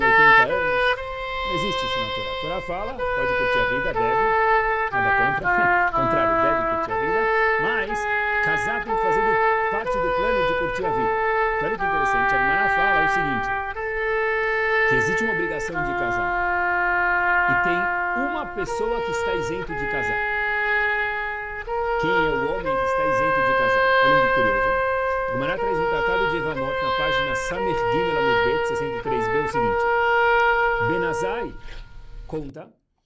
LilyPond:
\new Staff \with { instrumentName = "oboe" } { \time 4/4 \tempo 4 = 61 a'8 b'8 c''2 b'4 | a'4 g'8 f'8 e'4 a'4 | gis'4 a'4 b'4 a'4 | g'2 a'2 |
f'2. ais'4 | gis'2 ais'4 c''4~ | c''2 ais'4 c''4 | ais'4. a'8 ais'2 | }